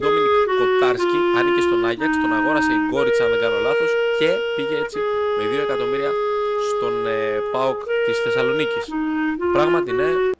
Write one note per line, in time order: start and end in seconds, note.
0.00 0.46 G#4
0.46 0.96 F#4
0.96 1.94 F4
1.97 2.93 D#4
2.93 4.90 A#4
4.92 7.86 G#4
7.86 8.84 A#4
8.88 9.37 D#4
9.37 9.85 F4
9.85 10.34 F#4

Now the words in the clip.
Ντόμινικ Κοτάρσκι, ανήκε στον Άγιαξ, τον αγόρασε η Γκόριτσα αν δεν κάνω λάθος και πήγε έτσι με 2 εκατομμύρια στον ε, Πάουκ της Θεσσαλονίκης. Πράγματι ναι,